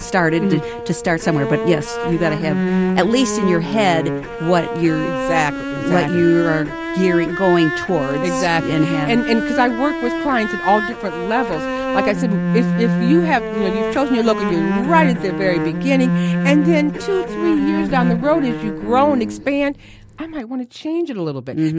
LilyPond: \new Staff \with { instrumentName = "cello" } { \time 4/4 \tempo 4 = 99 ais2 a4 ais8 gis8 | fis4 gis4 cis4 ais4 | c'4 cis'4 d'4 e'4 | f'4 c'4 cis'4 d'4 |
e'4 f'4 ais4 c'4 | f2 a4 ais8 gis8 | g8 f8 dis4 f2 | ais8 gis8 g8 f8 dis4 gis,4 | }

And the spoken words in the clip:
started Mm-hmm. to, to start somewhere. But yes, you got to have at least in your head what you're Exactly. what you are gearing going towards Exactly. and have and and because I work with clients at all different levels. Like I said, if if you have you know you've chosen your logo, you're right at the very beginning, and then two three years down the road, as you grow and expand. I might want to change it a little bit.